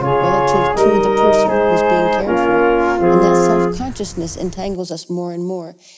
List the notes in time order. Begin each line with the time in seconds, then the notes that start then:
0.00 C#3 F4 G#4 C#5
0.74 G3 D#4 A#4 D#5
1.48 G#3 G#4 C5
2.25 A#3 C#4 F4 A#4
2.98 F3 C4 G#4